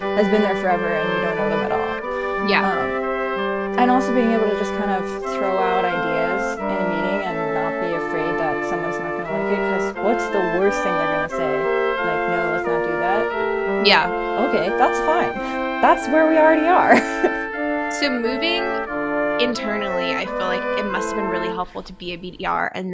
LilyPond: <<
  \new Staff \with { instrumentName = "trumpet" } { \time 4/4 \tempo 4 = 89 d''1 | e''4 d''2~ d''8. e''16~ | e''8. f''4 e''2 d''16~ | d''4.~ d''16 e''4 f''8 a''8 g''16~ |
g''8. e''4 f''4 d''4 e''16~ | e''8. f''4 g''2~ g''16~ | g''2 f''4 e''4 | d''4 e''4 d''4 c''4 | }
  \new Staff \with { instrumentName = "oboe" } { \time 4/4 b'4 c''4 b'8 c''8 d''4~ | d''8 c''4 b'2~ b'16 c''16~ | c''4.~ c''16 ais'4 a'4~ a'16~ | a'4.~ a'16 ais'4 c''4 d''16~ |
d''8. c''2 ais'4~ ais'16~ | ais'8. c''4 d''4 c''4 a'16~ | a'2.~ a'8 g'8 | f'4 e'8 a'8 b'4. a'8 | }
  \new Staff \with { instrumentName = "horn" } { \time 4/4 g'4 a'2 g'4~ | g'1~ | g'8. c'4 d'4 cis'4 f'16~ | f'4.~ f'16 g'4 f'8 e'8 d'16~ |
d'8. g'4 f'2 g'16~ | g'8. f'2 e'4~ e'16~ | e'2 d'4 cis'4 | d'4 c'4 b4 e'4 | }
  \new Staff \with { instrumentName = "bassoon" } { \time 4/4 g4. fis8 g8 a8 b8 g8 | c'4 g2~ g8. c'16~ | c'16 ais8 a4 g4 a4 d16~ | d4.~ d16 g4 a4 b16~ |
b8. c'8 ais8 a4 ais4 a16~ | a16 g8 a4 ais4 c'4 cis'16~ | cis'2 d'4 a4 | d4 c'4 gis4 a4 | }
>>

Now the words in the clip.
has been there forever and you don't know them at all. Yeah. Um, and also being able to just kind of throw out ideas in a meeting and not be afraid that someone's not going to like it because what's the worst thing they're going to say like no let's not do that yeah. Okay, that's fine. That's where we already are. so moving internally, I feel like it must have been really helpful to be a BDR and